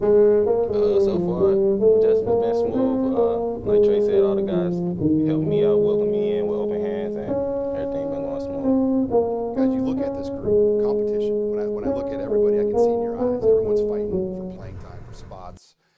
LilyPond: \new Staff \with { instrumentName = "tuba" } { \time 4/4 \tempo 4 = 132 gis4 ais8 gis8 g8 f8 g4 | a4 ais4 c'4 ais4 | gis4 g4 f4 dis4 | gis1 |
cis'2. c'4 | ais4 c'4 cis'4 gis4~ | gis2 cis'4 gis4 | ais4 b8 a8 gis4 fis4 | }